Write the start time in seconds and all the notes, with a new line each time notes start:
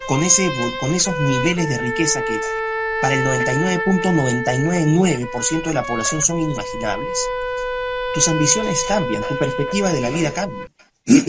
0.00 C5
1.04 B4
1.56 A4
5.21 B4
5.72 C#5
6.28 B4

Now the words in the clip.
Con, ese, con esos niveles de riqueza que para el 99.999% de la población son inimaginables, tus ambiciones cambian, tu perspectiva de la vida cambia.